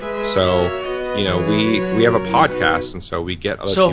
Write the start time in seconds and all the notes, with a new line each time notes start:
0.00 G#3 G#4 B4 E5
0.40 A#3 F#4 C#5
0.82 B3 D#5
1.05 B4
1.24 E3 G#4 C#5
1.64 F#3 F#4
2.05 F#2 A#4
2.27 E4
2.47 B2 D#4 F#4 B4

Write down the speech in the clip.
So you know we we have a podcast and so we get other so people.